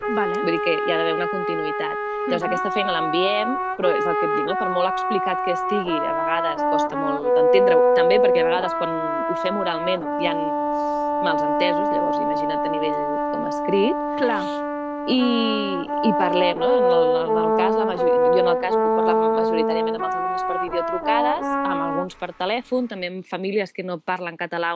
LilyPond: \new Staff \with { instrumentName = "trombone" } { \time 4/4 \tempo 4 = 87 gis'2.~ gis'8 fis'8~ | fis'4. gis'4 fis'4.~ | fis'8 e'4 d'8 cis'8 b4.~ | b8 e'2 d'4.~ |
d'1~ | d'2 cis'4 d'4 | b4 a4 b4 a4~ | a4 fis'4 e'8 d'8 cis'4 | }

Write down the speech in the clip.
Vale. Vull dir que hi ha d'haver una continuïtat. Llavors, Mhm. aquesta feina l'enviem, però és el que et dic, no? per molt explicat que estigui, a vegades costa molt d'entendre-ho. També perquè a vegades quan ho fem oralment hi ha mals entesos, llavors imagina't a nivell com escrit, Clar. I, i parlem, no? En el, en el cas, la major, jo en el cas puc parlar majoritàriament amb els alumnes per videotrucades, amb alguns per telèfon, també amb famílies que no parlen català